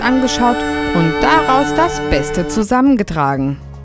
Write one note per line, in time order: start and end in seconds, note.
0.00 1.06 D4
0.00 2.63 D4
0.00 2.63 A4
0.00 2.63 F#5
1.07 2.63 D3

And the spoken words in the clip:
angeschaut und daraus das Beste zusammengetragen.